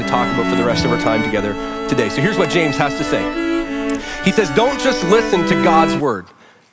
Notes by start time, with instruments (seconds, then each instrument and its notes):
0.00 cello G3, viola C#4, violin A4 E5
0.36 cello F#3
0.66 cello E3, viola D4, violin F#5
1.03 cello D3
1.32 cello A3, viola C#4, violin E5
3.00 cello B3, viola D4
3.33 cello C#4, viola E4
3.65 cello A3, viola C#4
4.00 cello D4, viola D4, violin F#5
4.34 cello C#4
4.66 cello B3, violin B4
4.99 cello A3
5.32 cello G3, viola E4, violin E5